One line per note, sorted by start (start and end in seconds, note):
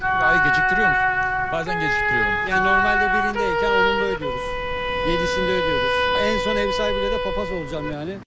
0.00 1.66 F#4
1.66 2.50 G#4
2.50 3.33 F#4
3.34 4.17 A#4
4.20 7.93 B4